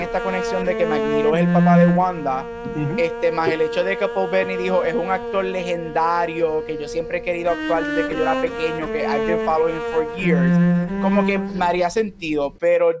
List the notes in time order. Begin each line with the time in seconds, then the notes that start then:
0.00 A#3
0.65 A3
1.33 F3
2.00 A#3
7.46 D#4
7.77 D4
8.13 C4
8.47 A#3
8.84 A3
9.50 A#3
10.21 F3
10.87 G3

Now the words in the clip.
esta conexión de que Magneto es el papá de Wanda, uh -huh. este, más el hecho de que Paul Bettany dijo es un actor legendario que yo siempre he querido actuar desde que yo era pequeño, que I've been following for years, como que me haría sentido, pero